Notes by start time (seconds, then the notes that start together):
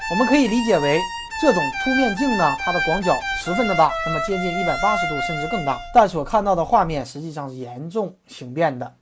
0.00 A5
0.44 A#5
1.30 A5
1.72 G5
2.16 A5
2.58 G5
3.02 A5
3.21 G5
3.45 F5
3.88 E5
4.30 F5